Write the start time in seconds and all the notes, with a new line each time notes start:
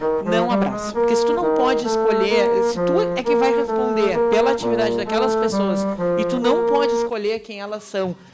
0.00 D#3
0.25 F3
0.49 G3
0.69 G#3
0.94 A#3
1.39 D#3
1.83 A3
2.28 A#3
2.75 F3
3.24 A#3
3.66 A3
4.12 A#3
4.60 A#2
5.05 A3
5.51 G3
5.97 F3
6.41 A#3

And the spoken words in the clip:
não abraça. Porque se tu não pode escolher, se tu é que vai responder pela atividade daquelas pessoas e tu não pode escolher quem elas são